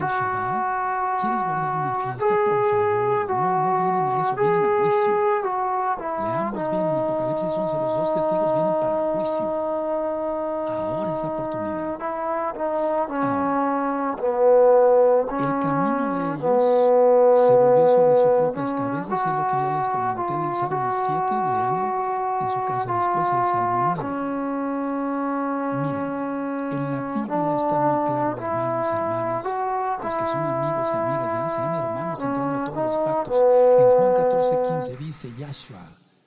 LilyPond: \new Staff \with { instrumentName = "trombone" } { \time 4/4 \tempo 4 = 55 fis'2 gis'4 fis'4 | gis'4 fis'8 e'8 dis'2~ | dis'2. e'8 dis'8 | cis'4 b4 cis'4 b4~ |
b4 cis'8 fis'4 f'8 fis'4~ | fis'4 f'4 cis'2~ | cis'4 d'4 e'4 fis'8 e'8~ | e'4. cis'8 dis'8 b4. | }